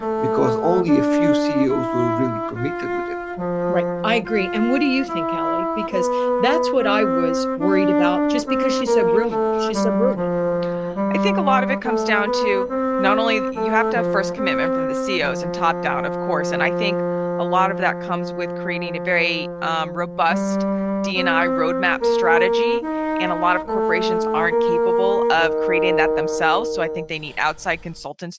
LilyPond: \new Staff \with { instrumentName = "bassoon" } { \time 4/4 \tempo 4 = 71 a4 d'4 e'4 f'4 | f4 f'4 e'4 b4 | c'4 d'4 c'8 ais8 a8 g8 | f4 g4 a8 b8 c'4 |
a8 f8 c'4 f2~ | f1 | g4 c'4 ais4 dis'4 | a4 ais4 dis2 | }